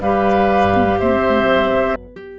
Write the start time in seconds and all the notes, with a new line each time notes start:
0.00 G3 G4 B4 F5
0.99 C4 C5 E5